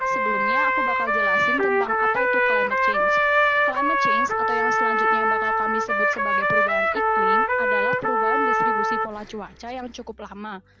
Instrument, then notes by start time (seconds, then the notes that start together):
trumpet
0.00 C5
1.06 D5
1.59 G4
1.88 A4
2.15 B4
2.70 C5
2.93 D5
3.75 C#5
4.29 A4
5.88 D5
6.17 C#5
6.41 D5
6.67 E5
6.94 A4
7.48 B4
8.03 A4